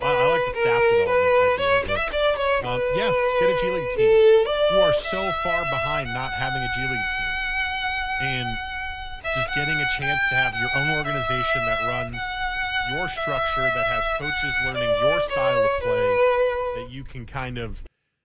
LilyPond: \new Staff \with { instrumentName = "violin" } { \time 4/4 \tempo 4 = 114 b'4 ais'4 b'4 cis''8 d''16 e''16 | d''8 cis''8 b'2~ b'8 a'8~ | a'8 d''4 e''2 fis''8~ | fis''1~ |
fis''4. e''8 fis''4 g''4 | fis''4 e''2 fis''4~ | fis''4 e''2 fis''4 | d''4 cis''4 b'2 | }